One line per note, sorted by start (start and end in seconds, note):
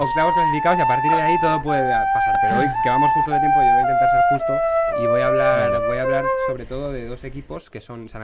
0.00 0.54 A#5
0.54 1.63 A5
1.66 2.72 G5
2.72 3.27 A5
3.30 3.83 G5
3.83 4.37 F5
4.38 4.91 E5
4.91 6.00 D5
6.02 6.57 C5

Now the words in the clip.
octavos clasificados y a partir de ahí todo puede pasar. Pero hoy que vamos justo de tiempo, yo voy a intentar ser justo y voy a hablar, voy a hablar sobre todo de dos equipos que son San